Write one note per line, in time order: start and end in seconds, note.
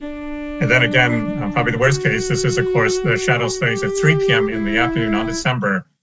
0.00 1.81 D4
1.81 3.63 F#4
3.66 4.52 G4
4.52 5.43 E4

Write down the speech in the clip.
And then again, um, probably the worst case, this is of course the shadow studies at 3 p.m. in the afternoon on December,